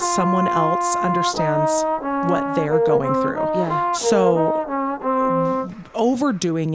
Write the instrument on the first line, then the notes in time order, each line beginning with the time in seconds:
trombone
0.00 F4
1.36 D#4
2.01 C#4
2.67 A#3
3.01 C4
3.33 D#4
3.69 F4
4.01 A#3
4.34 D#4
4.67 C#4
5.02 C4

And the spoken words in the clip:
someone else understands what they're going through. Yeah. So overdoing